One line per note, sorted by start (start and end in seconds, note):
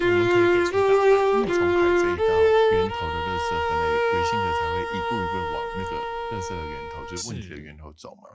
0.00 0.72 F4
0.72 1.44 G4
1.48 2.17 F4
2.17 2.88 A4
2.88 7.22 A#4